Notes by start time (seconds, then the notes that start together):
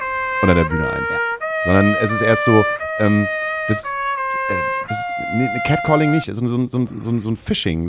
0.00 C5
0.70 A#4
1.40 D#5
2.08 D5
2.79 D#5
3.83 C#5
4.16 C5
4.88 F5